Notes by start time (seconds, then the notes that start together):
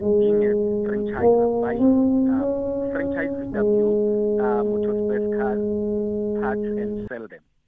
0.00 G#3
1.20 A#3
1.78 C4
2.36 C#4
3.52 G#3